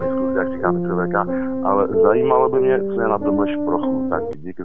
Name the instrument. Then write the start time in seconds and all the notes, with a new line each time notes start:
tuba
0.00 C4
0.63 F3
1.26 C4
1.92 A3
2.52 G3
3.20 D4
3.81 C4
4.15 A#3